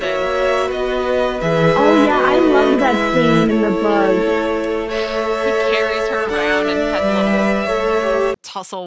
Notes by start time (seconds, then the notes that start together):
0.00 A#3 F#4 C#5 E5
0.67 B3 B4 D#5
1.40 E3 G#4 E5
1.76 G#3
2.08 B3 F#4 D#5
2.42 A3
2.78 G#3 E4 E5
3.12 E3
3.48 A3 A4 C#5
4.88 A4 C#5 E5
6.28 D4 D5 F#5
6.63 E5
6.97 G3 B4
7.65 A3 A4 C#5
8.02 G4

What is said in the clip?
and Oh yeah, I loved that scene in the book. he carries her around and has a little tussle